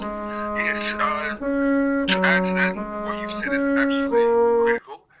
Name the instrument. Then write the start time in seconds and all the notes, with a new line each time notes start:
bassoon
0.00 G#3
1.40 C#4
2.07 F#3
2.75 G#3
3.45 C#4
4.10 A#3